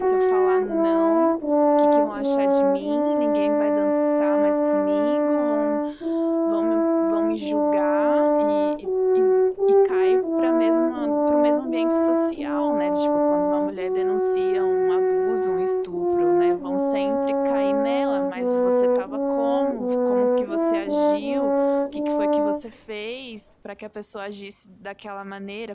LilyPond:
\new Staff \with { instrumentName = "horn" } { \time 4/4 \tempo 4 = 85 fis'4 e'4 d'4 cis'4 | d'1~ | d'8 e'2 d'4.~ | d'8 fis'4 g'8 fis'8 e'4 d'8~ |
d'8 e'4 d'2 fis'8~ | fis'2~ fis'8 f'4 cis'8~ | cis'2 b4 cis'4 | b4 e'8 d'8 cis'4 d'4 | }